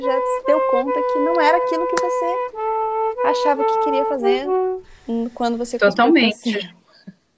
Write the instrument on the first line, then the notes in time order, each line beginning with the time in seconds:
saxophone
0.00 B4
0.43 C5
0.84 B4
2.52 A4
3.14 B4
3.54 A4
4.19 G4
4.41 F#4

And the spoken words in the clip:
já se deu conta que não era aquilo que você achava que queria fazer quando você Totalmente.